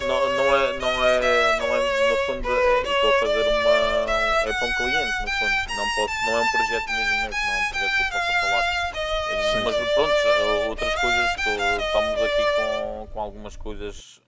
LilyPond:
\new Staff \with { instrumentName = "violin" } { \time 4/4 \tempo 4 = 148 cis''2 dis''4 e''4 | cis''2 b'4 cis''4 | d''2 e''4 fis''4~ | fis''4 g''4 ais''4 a''4~ |
a''4 g''4 gis''4 g''4 | f''2 dis''2 | d''2~ d''8 dis''8 f''4 | g''8 f''8 dis''4 d''2 | }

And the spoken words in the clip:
não, não, é, não, é, não é, no fundo, é, e estou a fazer uma. É para um cliente, no fundo. Não, posso, não é um projeto mesmo meu, não é um projeto que eu possa falar. Eh, Sim, mas sim. pronto, outras coisas, estou, estamos aqui com, com algumas coisas